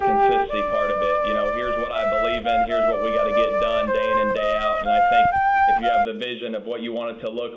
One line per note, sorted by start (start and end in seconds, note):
0.00 0.46 G4
0.48 1.91 D5
1.91 2.40 E5
2.43 2.67 F5
2.69 2.92 E5
2.92 3.87 D5
3.87 4.35 C5
4.35 4.84 D#5
4.84 5.31 F5
5.31 5.80 G5
5.82 6.05 F5